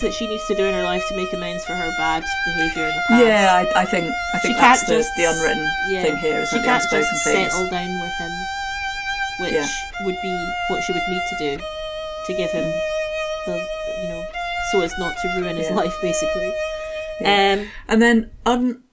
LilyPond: \new Staff \with { instrumentName = "violin" } { \time 4/4 \tempo 4 = 109 dis''2. f''4 | g''4 f''4 dis''4 f''4~ | f''4 g''2 f''4~ | f''2 g''2~ |
g''2 f''2~ | f''4 dis''2.~ | dis''2 f''4 fis''8 f''8 | dis''1 | }